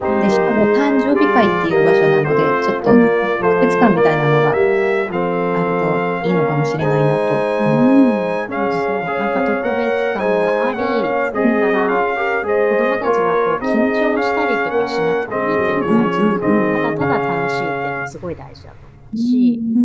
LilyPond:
<<
  \new Staff \with { instrumentName = "trumpet" } { \time 4/4 \tempo 4 = 106 c''2 d''4 dis''4 | c''4 d''4 c''4 d''4 | e''4 f''2. | gis''2. f''4~ |
f''4 fis''4 gis''4 fis''8 f''8 | dis''4 f''4 dis''4 cis''4 | dis''4 f''4 fis''4 dis''4 | cis''4 dis''4 f''2 | }
  \new Staff \with { instrumentName = "horn" } { \time 4/4 g'4 gis'2 g'4 | f'1 | g'4 a'2 ais'4 | c''2. gis'4 |
cis''2 c''4 cis''4 | gis'4. ais'8 c''4 ais'4 | gis'2 ais'4 gis'4~ | gis'1 | }
  \new Staff \with { instrumentName = "trombone" } { \time 4/4 dis'2 f'4 ais4 | c'4 ais4 f4 ais4~ | ais4 c'2 cis'4 | dis'2. cis'4 |
gis'4 ais'4 dis'4 cis'4 | gis'8. fis'16 f'8 g'8 gis'4 f'4 | dis'4 cis'2 c'4 | cis'4 c'4 cis'2 | }
  \new Staff \with { instrumentName = "tuba" } { \time 4/4 c'8 ais8 gis4 g8 f8 g4 | a4 ais4 a4 ais4 | g4 f2 ais4 | gis2. cis'4~ |
cis'8 c'8 ais4 gis4 ais4 | c'4 cis'4 gis4 ais4 | c'4 cis'4 ais4 gis8 fis8 | f4 dis4 cis2 | }
>>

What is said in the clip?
うんで、しかも誕生日会っていう場所なので、ちょっとうん特別感みたいなのがあるといいのかもしれないなとう思ん。そうそうなんか特別感がありそれから子供たちがこう緊張したりとかしなくていいっていうのも大事で、うん。ただただ楽しいっていうのもすごい大事だと思うし、うん。